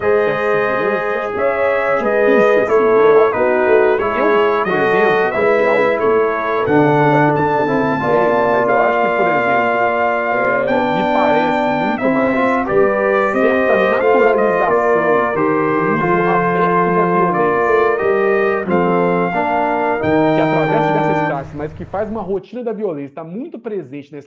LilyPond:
<<
  \new Staff \with { instrumentName = "trumpet" } { \time 4/4 \tempo 4 = 90 dis''2 e''4 dis''4 | cis''4 b'4 cis''4 dis''4 | e''4 cis''4 fis''4 a''4~ | a''4 f''2. |
g''2 e''4 d''4 | dis''4 f''8 dis''8 d''4 c''4~ | c''2 d''4 dis''4 | f''2 g''2 | }
  \new Staff \with { instrumentName = "horn" } { \time 4/4 c''2 cis''4 b'4 | a'4 fis'4 gis'4 a'4 | b'4 a'2. | d''1~ |
d''2 c''4 b'4 | c''2 ais'2 | a'2 ais'2 | a'4 ais'2. | }
  \new Staff \with { instrumentName = "trombone" } { \time 4/4 gis'1 | e'4 dis'4 e'4 fis'4 | e'2 d'4. e'8 | f'1 |
d'2 e'8 f'8 g'4~ | g'4 f'2 g'4 | f'2. g'4 | c'4 d'4 dis'4 d'4 | }
  \new Staff \with { instrumentName = "tuba" } { \time 4/4 gis2 cis'4 gis4 | a4 b8 a8 gis4 fis4 | gis4 a4 d4 d'8 c'8 | ais1 |
b2 c'4 g4 | c'8 ais8 a4 ais4 dis4 | f2 ais8 a8 g4 | f4 ais4 dis2 | }
>>